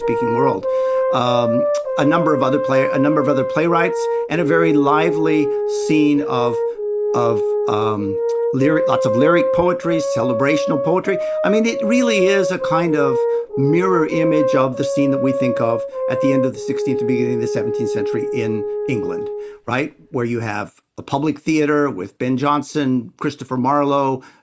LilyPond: \new Staff \with { instrumentName = "horn" } { \time 4/4 \tempo 4 = 98 ais'4 c''4 d''4 c''4~ | c''2 ais'4 gis'4~ | gis'2 ais'4 gis'4~ | gis'4 ais'4 c''2 |
cis''2 dis''4 cis''4~ | cis''8 c''8 ais'4 gis'8 ais'8 c''4 | cis''2 c''4 gis'4~ | gis'1 | }